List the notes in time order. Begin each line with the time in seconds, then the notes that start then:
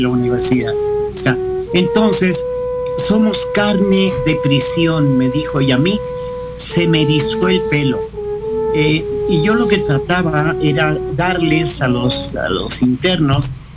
0.00 F#4
0.55 G#4
1.11 F#4
1.67 A#4
2.25 B4
6.70 A4
8.13 G#4
8.40 A4
8.94 G#4
10.05 F#4
11.18 F4
11.77 C#4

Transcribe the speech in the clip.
la universidad. Entonces, somos carne de prisión, me dijo, y a mí se me discó el pelo. Eh, y yo lo que trataba era darles a los, a los internos,